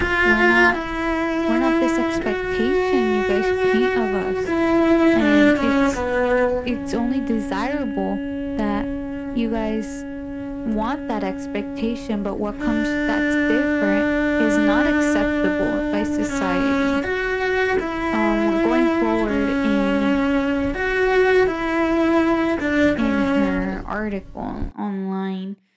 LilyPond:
\new Staff \with { instrumentName = "cello" } { \time 4/4 \tempo 4 = 81 f'4 e'2 fis'4~ | fis'2 e'4 d'8 cis'8 | b4 cis'2.~ | cis'1~ |
cis'4 d'2.~ | d'2 cis'4 fis'4 | e'2 cis'2 | fis'4 e'4. d'8 cis'4 | }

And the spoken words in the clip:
we're not we're not this expectation you guys paint of us. And it's it's only desirable that you guys want that expectation, but what comes that's different is not acceptable by society. Um, going forward in in her article online,